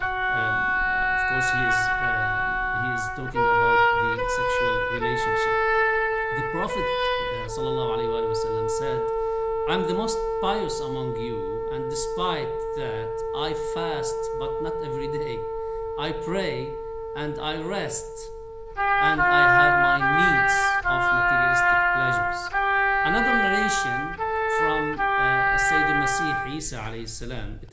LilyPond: \new Staff \with { instrumentName = "oboe" } { \time 4/4 \tempo 4 = 72 fis'1 | ais'4 b'4 a'2 | b'4 a'2.~ | a'1~ |
a'1~ | a'2~ a'8 g'8 f'4 | g'4 f'2 g'4~ | g'4 a'4 g'2 | }